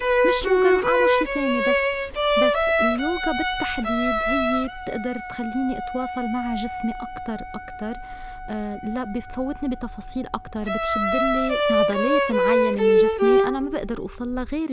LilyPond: \new Staff \with { instrumentName = "violin" } { \time 4/4 \tempo 4 = 141 b'4 fis'4 b'4 cis''4~ | cis''4 d''4 e''4 fis''4~ | fis''4 e''2 fis''4~ | fis''1~ |
fis''1~ | fis''1~ | fis''4 e''2 d''4 | cis''4 b'4 a'4 g'4 | }